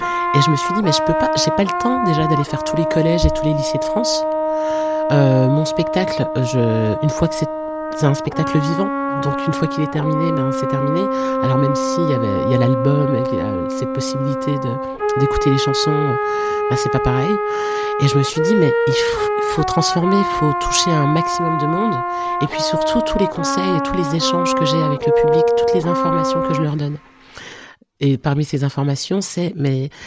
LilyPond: \new Staff \with { instrumentName = "trombone" } { \time 4/4 \tempo 4 = 72 f'4 dis'4 f'4 dis'4~ | dis'1~ | dis'2 cis'2 | c'1~ |
c'2 gis'2~ | gis'2 ais'4 gis'8 fis'8 | f'2. dis'4 | cis'4 c'4 ais4 c'4 | }